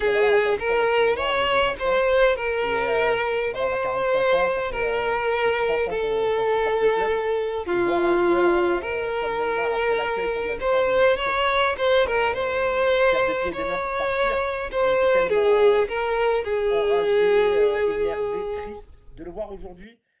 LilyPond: \new Staff \with { instrumentName = "violin" } { \time 4/4 \tempo 4 = 102 gis'4 ais'4 cis''4 c''4 | ais'2 c''2 | ais'2 a'2~ | a'4 f'2 ais'4~ |
ais'2 c''4 cis''4 | c''8 ais'8 c''2 cis''4~ | cis''4 c''4 gis'4 ais'4 | gis'1 | }